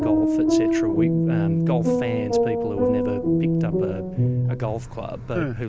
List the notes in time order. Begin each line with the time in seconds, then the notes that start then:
0.00 D#4
0.47 E4
0.93 E3
1.84 B3
2.30 A#3
2.77 B3
3.23 E3
3.71 F#3
4.16 B2